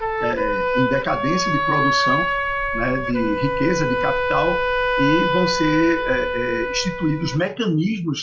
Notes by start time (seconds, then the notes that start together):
0.00 A4
0.36 B4
1.06 C#5
3.13 B4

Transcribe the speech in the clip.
é, em decadência de produção, né, de riqueza, de capital, e vão ser é, é, instituídos mecanismos